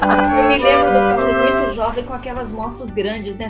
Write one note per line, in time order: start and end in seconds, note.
0.00 0.29 G3
0.00 0.58 D4
0.00 0.28 B4
0.00 0.58 G5
0.28 0.56 A3
0.28 0.56 C#5
0.56 0.85 B3
0.56 1.75 G4
0.56 0.84 D5
0.56 1.16 F5
0.84 1.15 G3
0.84 1.13 B4
1.15 1.73 C4
1.15 1.74 C5
1.15 1.74 E5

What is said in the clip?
eu me lembro do Paulo muito jovem com aquelas motos grandes, né?